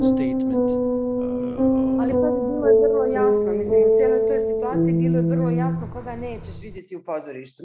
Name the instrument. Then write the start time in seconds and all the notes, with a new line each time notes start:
tuba
0.00 C4
0.51 B3
1.56 C4
2.10 B3
2.62 A3
3.14 G#3
3.68 A3
4.71 E3